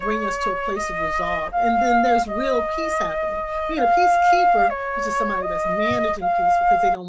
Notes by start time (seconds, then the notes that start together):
0.00 C#5
0.75 D#5
1.51 F5
2.26 D#5
3.77 F5
4.69 C#5
5.41 D#5
6.20 F5